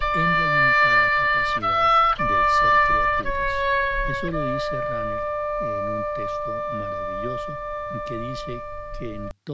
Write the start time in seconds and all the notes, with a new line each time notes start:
0.00 D5
1.61 E5
2.17 D5
3.23 C#5
4.32 D5